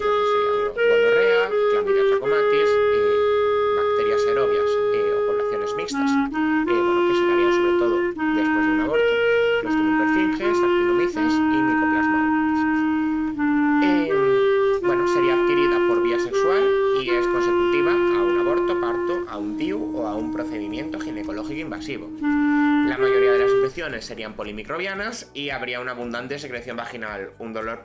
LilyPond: \new Staff \with { instrumentName = "clarinet" } { \time 4/4 \tempo 4 = 81 gis'4 ais'4 gis'8 g'8 gis'4~ | gis'1 | cis'8 dis'8 f'2 dis'4 | ais'4 dis'4 f'4 dis'4~ |
dis'2 d'4 g'4 | f'2 g'4 f'4~ | f'2 dis'2~ | dis'2 d'4 g'4 | }